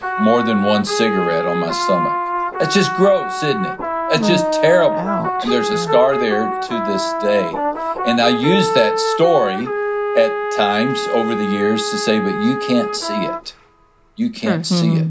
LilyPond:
\new Staff \with { instrumentName = "trombone" } { \time 4/4 \tempo 4 = 143 fis'2 gis'2 | f'2 fis'2~ | fis'4 e'4 dis'2 | e'8 fis'8 gis'4 a'8 gis'8 fis'4 |
e'2 d'8 e'8 fis'8 gis'8 | a'2 fis'4 gis'4~ | gis'1~ | gis'2. e'4 | }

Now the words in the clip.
more than one cigarette on my stomach. That's just gross, isn't it? It's hmm. just terrible. Ouch. And there's a scar there to this day. And I use that story at times over the years to say, but you can't see it. You can't see mm-hmm.